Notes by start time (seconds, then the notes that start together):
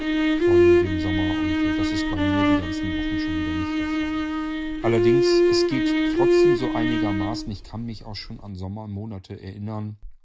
0.00 D#4
0.40 F4
0.84 D#4
2.16 D4
2.61 D#4
4.83 F4
5.70 D#4
6.15 F4
6.58 D#4